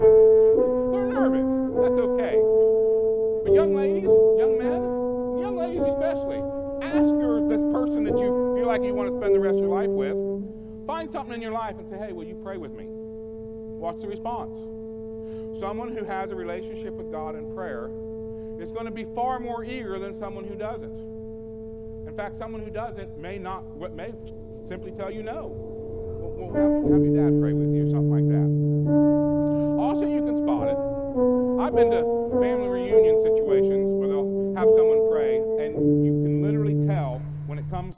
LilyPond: \new Staff \with { instrumentName = "tuba" } { \time 4/4 \tempo 4 = 52 a8 b8 c'8 b8 a4 g8 a8 | b4 cis'4 d'4 b4 | g4 a2.~ | a1~ |
a1~ | a2. d'16 d8.~ | d4 d'4. cis'8 b8 ais8 | b8 a8 g4 a4 d4 | }